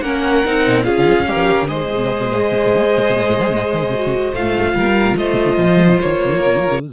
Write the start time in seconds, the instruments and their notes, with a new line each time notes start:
0.00 cello A#3, viola C#4, violin A#4 F#5
0.45 cello C4, viola D#4
0.83 cello C#4, viola F4, violin G#4 F5
1.27 viola G4, violin A#4
1.68 cello G#3, viola G#4, violin C5 D#5
3.93 viola F#4
4.32 cello A3, viola F4, violin F5
4.74 cello G3, violin A#4
5.16 cello A3, violin C5 D#5
5.57 cello F3
6.00 cello A#3, violin C#5
6.39 violin A#4